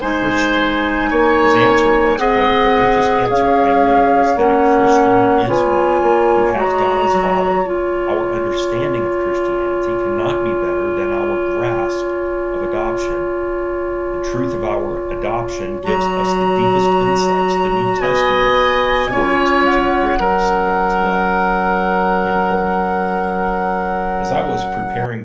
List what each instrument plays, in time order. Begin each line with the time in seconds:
0.00 bassoon G#3, clarinet D#4, oboe C5, flute G#5
1.10 bassoon A#3, oboe C#5
2.17 bassoon C4, clarinet G#4, oboe D#5, flute F#5
3.28 bassoon C#4, oboe C#5, flute F5
4.36 bassoon A#3, clarinet C#4, flute F#5
5.46 bassoon B3, clarinet F4, flute G#5
6.02 bassoon A#3
6.54 bassoon G#3, clarinet F#4, flute A#5
7.12 bassoon F#3
7.64 bassoon C#4, clarinet F4, flute G#5
15.83 bassoon F#3, clarinet F#4, flute A#5
17.99 bassoon B3, oboe D#5, flute G#5
19.09 bassoon C#4, clarinet F4, oboe C#5
19.65 flute F#5
20.19 bassoon F#3, clarinet C#4, oboe A#4